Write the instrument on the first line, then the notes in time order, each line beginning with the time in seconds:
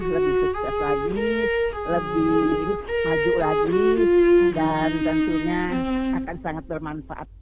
viola
0.00 F#4
0.54 G#4
1.16 A#4
1.72 G#4
2.87 A#4
3.40 G#4
3.71 F#4
3.96 F4
4.54 D#4
5.68 C4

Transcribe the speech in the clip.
lebih sukses lagi, lebih maju lagi, dan tentunya akan sangat bermanfaat